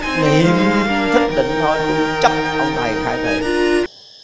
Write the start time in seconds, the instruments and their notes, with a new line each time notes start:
0.00 cello C4, viola D#4, violin C5 G#5
0.24 violin G5
0.43 cello G#3, violin F5
0.85 cello A#3, viola D4, violin A#4
1.29 cello D#3, viola D#4, violin G5
3.03 cello D#4
3.23 violin G#5
3.41 cello D4, viola F4, violin A#5